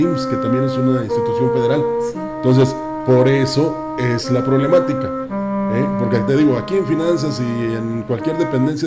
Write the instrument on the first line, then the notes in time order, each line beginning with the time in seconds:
bassoon
0.00 C4
1.07 A#3
2.13 D#4
4.22 C4
5.28 G3
6.32 G#3
8.18 D#4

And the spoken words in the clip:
IMSS, que también es una institución federal. Entonces, por eso es la problemática. ¿Eh? Porque te digo, aquí en finanzas y en cualquier dependencia